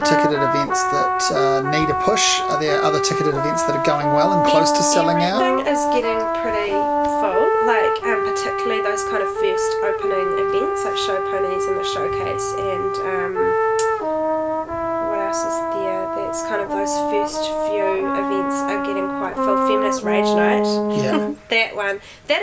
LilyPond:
\new Staff \with { instrumentName = "trombone" } { \time 4/4 \tempo 4 = 90 d'8 e'8 fis'4 g'8 fis'4. | g'4 e'4 d'2 | c'8 d'8 e'4 d'4 a'4 | g'2 a'4 g'4~ |
g'1 | a'4 dis'4 e'2~ | e'4 d'4 dis'4 cis'4~ | cis'4 c'4 gis2 | }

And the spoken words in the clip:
ticketed events that uh, need a push? Are there other ticketed events that are going well and close to selling out? Everything is getting pretty full. Like um, particularly those kind of first opening events like show ponies and the showcase and um, what else is there? That's kind of those first few events are getting quite full. Feminist Rage Night. Yeah. that one. That